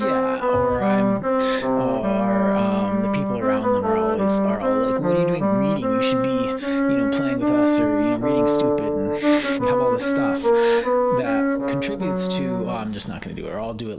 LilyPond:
\new Staff \with { instrumentName = "bassoon" } { \time 4/4 \tempo 4 = 150 c'4 b4 g4 c'4 | c4 g2.~ | g8 c'8 b8 a4 g4 c'8~ | c'8 f4 g4 c'4.~ |
c'8 cis'2 d'4.~ | d'8 d2~ d8 d'8 cis'8 | b4 cis'4 ais4 b4 | cis'4 cis4 fis2 | }